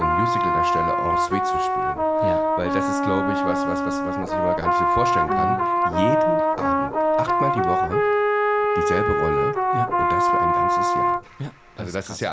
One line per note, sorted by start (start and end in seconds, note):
0.00 1.30 F4
1.30 1.96 F#4
1.96 2.62 D#4
2.62 4.26 C#4
4.27 4.60 D#4
4.65 5.27 F4
5.27 5.58 F#4
5.58 5.91 F4
5.91 6.57 D#4
6.58 6.91 C#4
6.94 7.26 D#4
7.26 7.57 F4
7.57 7.90 F#4
7.91 9.55 G#4
9.55 9.88 F#4
9.90 11.22 F4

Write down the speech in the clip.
einen Musical-Darsteller en suite zu spielen. Ja. Weil das ist, glaube ich, was, was, was, was man sich immer gar nicht so vorstellen kann. Mhm. Jeden Abend, achtmal die Woche, dieselbe Rolle Ja. und das für ein ganzes Jahr. Ja, das also ist das krass. ist ja